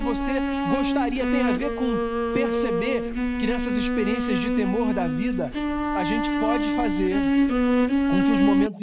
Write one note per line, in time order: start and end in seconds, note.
0.00 1.16 C#4
1.20 1.60 B3
1.60 3.15 A#3
3.15 5.52 B3
5.54 7.11 D4
7.11 7.49 C#4
7.49 7.88 B3
7.88 8.67 C#4